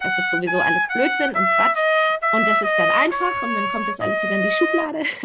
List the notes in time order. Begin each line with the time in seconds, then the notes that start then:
0.00 F#5
0.46 G#5
0.88 F#5
1.34 E5
1.75 D#5
2.21 E5
2.63 D#5
3.10 C#5
3.99 D#5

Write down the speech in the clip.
Das ist sowieso alles Blödsinn und Quatsch. Und das ist dann einfach und dann kommt das alles wieder in die Schublade.